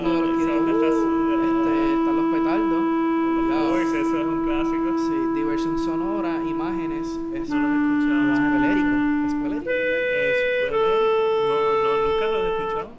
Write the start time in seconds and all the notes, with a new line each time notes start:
0.00 E4
7.48 D4
9.65 B4
10.70 A4